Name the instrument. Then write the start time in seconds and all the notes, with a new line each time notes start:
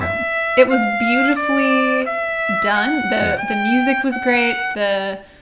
trumpet
0.00 E5
0.70 F5
1.35 D5
2.05 E5
2.74 F#5
3.38 G5
4.11 F#5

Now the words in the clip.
Okay. It was beautifully done. The Yeah. the music was great. The